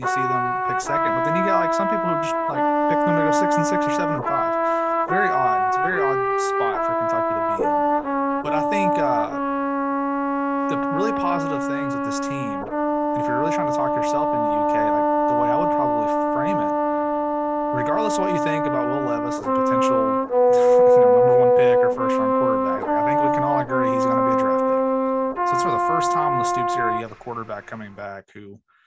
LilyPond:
\new Staff \with { instrumentName = "trombone" } { \time 4/4 \tempo 4 = 71 fis'4 e'2 d'4~ | d'4 e'4 fis'4 g'4 | e'4 d'8 cis'8 d'4 cis'4~ | cis'2. d'4~ |
d'1~ | d'2. c'4 | b2 c'4 d'4 | c'2 f'2 | }